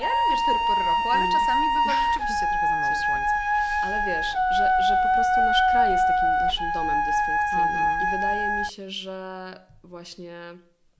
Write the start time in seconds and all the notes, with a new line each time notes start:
0.00 A#5
2.18 G#5
4.33 F#5
6.57 G#5